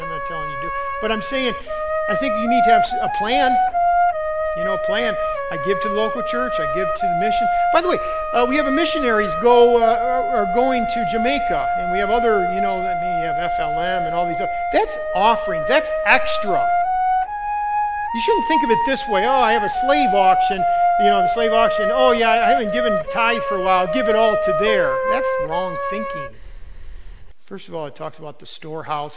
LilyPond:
\new Staff \with { instrumentName = "flute" } { \time 4/4 \tempo 4 = 73 cis''2 dis''4 f''8 fis''16 gis''16 | fis''8 f''8 dis''4. cis''4 dis''8~ | dis''8 f''4 dis''2 f''8~ | f''1~ |
f''2 dis''2 | f''8 fis''8 gis''4 ais''4 gis''4 | fis''4 f''4 dis''4 f''8 dis''8 | cis''4 dis''4 c''4 cis''4 | }